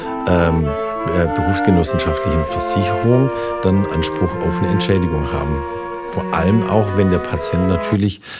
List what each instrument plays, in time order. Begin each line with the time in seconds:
0.00 cello A3, clarinet C4, saxophone E4, flute A4
0.62 clarinet A4, saxophone C#5, flute E5
0.95 clarinet E4
1.22 cello D4, clarinet D4, saxophone A4, flute F5
1.54 saxophone A#4
1.84 cello C4, clarinet G4, saxophone C5, flute E5
2.15 cello A#3
2.47 cello A3, clarinet F4, flute F5
3.06 cello A#3, saxophone A#4, flute D5
3.66 cello D#3, clarinet G4, flute C5
4.29 cello F3, clarinet F4, saxophone A4
4.89 cello A#3, saxophone A#4, flute C#5
6.12 cello F#3, clarinet F#4
6.71 cello B3, saxophone B4, flute D#5
7.35 cello A#3, clarinet G#4, flute E5
7.68 cello G#3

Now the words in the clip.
ähm, äh, berufsgenossenschaftlichen Versicherung dann Anspruch auf eine Entschädigung haben. Vor allem auch, wenn der Patient natürlich